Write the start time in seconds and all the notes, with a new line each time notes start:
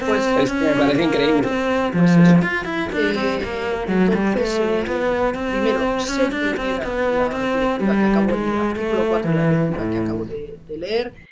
0.00 C4
0.47 C#4
0.95 A#3
1.43 C4
1.93 F3
2.42 F4
2.64 E4
2.92 D4
3.14 C4
3.43 A#3
3.87 F#3
4.14 G3
4.37 A3
4.87 B3
5.34 C4
6.07 C#4
6.31 D4
6.56 C4
6.84 B3
7.31 C4
7.80 G3
8.30 G#3
8.75 A3
9.24 E3
9.77 A2